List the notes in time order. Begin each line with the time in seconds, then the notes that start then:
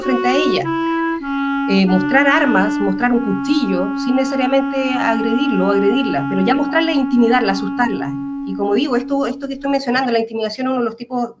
0.00 F#4
0.62 E4
1.20 C#4
1.84 D4
3.07 C#4